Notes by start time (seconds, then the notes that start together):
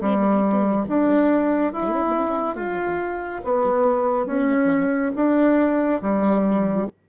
0.00 G3
0.88 D4
1.73 E4
2.55 F4
3.44 B3
4.25 C#4
5.15 D4
6.01 G3